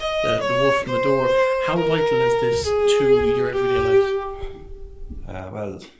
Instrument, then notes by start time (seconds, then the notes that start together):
violin
0.00 D#5
0.40 C#5
0.87 C5
1.75 A#4
2.64 G#4
3.52 G4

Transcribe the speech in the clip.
the, the wolf from the door. How vital is this to your everyday lives? Uh, well,